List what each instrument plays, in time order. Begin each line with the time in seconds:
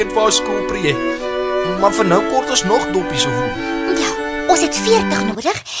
0.00 cello B3, viola D4, violin F#4 B4
0.88 viola E4, violin C#5
1.19 viola F#4, violin B4 D5
1.75 cello C#4, viola E4, violin A4 E5
2.35 cello D4, viola D4, violin F#5
2.98 cello B3, violin B4 G5
3.53 cello C#4, viola E4, violin A4
4.15 cello D4, viola D4, violin F#5
4.74 cello G3, violin B4 G5